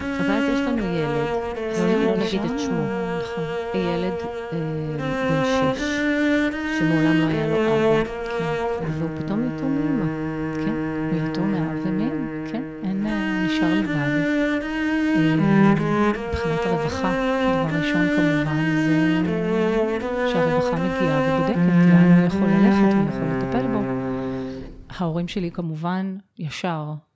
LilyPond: \new Staff \with { instrumentName = "cello" } { \time 4/4 \tempo 4 = 78 cis'4 ais4 a4 ais4~ | ais2~ ais8 c'4 d'8~ | d'8 dis'4 a4 ais4 dis8~ | dis1~ |
dis4 dis'4 d'4 dis'4 | g8 gis8 ais4 c'4 d'4 | dis'4 a4 b4 c'4 | f4 g4 c2 | }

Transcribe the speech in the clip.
ואז יש לנו ילד, לא, זהו, לא נגיד את שמו, נכון, ילד אה, בן שש, שמעולם לא היה לו אבא, כן. והוא פתאום יתום מאימא. כן, הוא יתום מאב ומאם, כן, אין, אה, הוא נשאר לבד. אה, מבחינת הרווחה, דבר ראשון כמובן זה שהרווחה מגיעה ובודקת לאן הוא יכול ללכת, מי יכול לטפל בו. ההורים שלי כמובן ישר